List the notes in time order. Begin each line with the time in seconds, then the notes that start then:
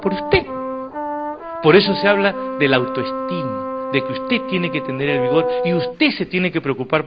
0.00 D4
0.44 C4
0.92 D4
1.38 E4
1.83 D4
2.29 C4
5.03 B3